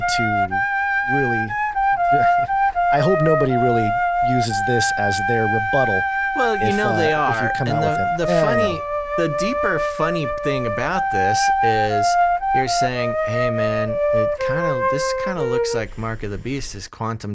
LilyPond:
\new Staff \with { instrumentName = "flute" } { \time 4/4 \tempo 4 = 121 f''4 g''2 gis''8 g''8 | f''4 g''8 f''8 dis''4 f''4~ | f''4 g''2.~ | g''2.~ g''8 f''8~ |
f''8 dis''4 d''2~ d''8~ | d''2 g''2 | f''4 g''8 f''8 dis''2 | d''4 c''2 ais'4 | }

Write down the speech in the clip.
to really i hope nobody really uses this as their rebuttal Well, you if, know uh, they are. and the, the Yeah, funny, the deeper funny thing about this is you're saying, "Hey, man, it kind of this kind of looks like Mark of the Beast, this quantum